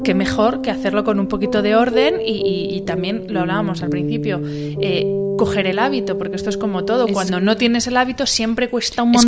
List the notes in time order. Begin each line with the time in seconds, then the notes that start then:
0.00 C4
1.41 B3
1.90 A3
2.38 G3
2.87 F#3
3.30 E3
3.80 D3
4.75 G3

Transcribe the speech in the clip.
Qué mejor que hacerlo con un poquito de orden y, también lo hablábamos al principio. Eh, coger el hábito, porque esto es como todo. Cuando no tienes el hábito, siempre cuesta un montón.